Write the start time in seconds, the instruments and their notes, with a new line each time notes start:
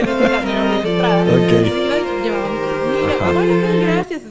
0.00 cello A3, viola C4, violin C5
0.06 violin F5
0.41 cello G3, violin A#4 D#5
0.82 cello F3, viola F4, violin A4 D5
1.25 violin D#5
1.63 cello A#3, violin A#4 D5
2.03 violin C5
2.43 cello D#3, viola G4
3.21 cello F3, viola F4, violin A4
3.64 viola D#4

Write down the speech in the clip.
en este caso era Gabriel Estrada. Ok. Entonces iba y llevaba mi currículum. Mira, Ajá. ah, bueno, ok, gracias,